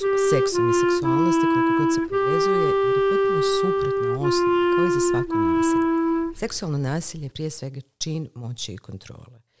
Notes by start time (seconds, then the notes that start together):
0.00 G4
0.51 F4
1.01 E4
2.09 G4
4.20 F4
5.26 E4